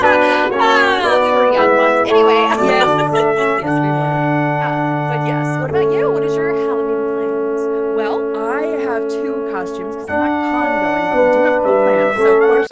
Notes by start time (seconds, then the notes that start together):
0.00 B3 D4 F#4 B4
0.50 A#3 C#4 C#5
1.03 B3 D5
1.55 G#3 E4 E5
2.06 A3 C#5
2.57 F#3 F#4 D5
2.84 D3 D4
3.10 A3 A4 E5
3.35 C#4
3.61 D3 D4 F#5
5.69 A3 C#4 E5
10.07 D4 F#5
10.59 C#4
11.12 B3 B4
11.63 G3 E5
12.15 A3 C#4 A4
12.41 F#5